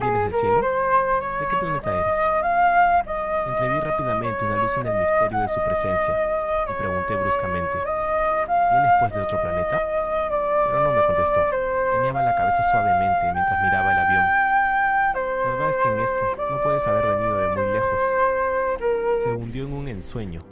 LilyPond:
\new Staff \with { instrumentName = "flute" } { \time 4/4 \tempo 4 = 99 gis'8 ais'8 c''4 cis''4 dis''4 | f''4 dis''2 cis''4 | dis''8. fis''16 dis''2 cis''4~ | cis''4 dis''4 f''4 dis''4~ |
dis''4 d''2 c''4 | f''2 g''2~ | g''4 c''2 d''4~ | d''4 c''2 ais'4 | }